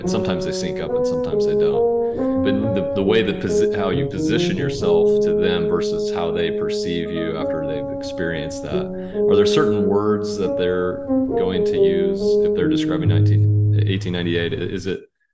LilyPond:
\new Staff \with { instrumentName = "tuba" } { \time 4/4 \tempo 4 = 138 fis2 b4 gis4 | ais4 c'4 cis'4 fis4 | gis4 cis8 dis8 f8 cis8 gis4~ | gis1~ |
gis4 cis'2. | fis4 gis2. | cis'4. c'8 ais8 gis8 g4 | gis4 dis4 gis,2 | }